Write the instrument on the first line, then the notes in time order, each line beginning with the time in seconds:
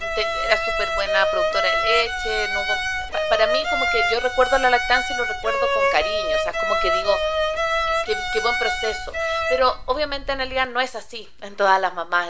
violin
0.00 E5
1.05 D#5
1.52 E5
2.05 F#5
3.12 D#5
3.64 F5
4.17 F#5
5.44 C#5
5.97 D#5
6.53 E5
7.03 D#5
7.56 E5
8.06 F#5
9.13 E5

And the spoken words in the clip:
era súper buena productora de leche, no hubo para mí como que yo recuerdo la lactancia y lo recuerdo con cariño, o sea, como que digo, qué, buen proceso. Pero obviamente en realidad no es así en todas las mamás.